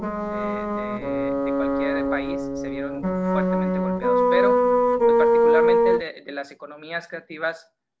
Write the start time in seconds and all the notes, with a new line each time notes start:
0.00 G#3
1.00 C#3
3.02 F#3
4.00 B3
4.98 A#3